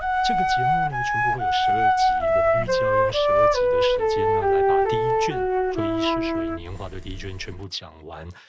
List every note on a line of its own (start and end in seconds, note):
0.00 0.88 F#5
0.91 1.35 G#5
1.38 2.20 F#5
2.20 2.64 E5
2.67 3.11 C5
3.13 3.54 D5
3.54 3.98 B4
3.98 4.41 A4
4.41 4.85 G4
4.85 5.29 A4
5.29 5.73 F#4
5.74 6.62 E4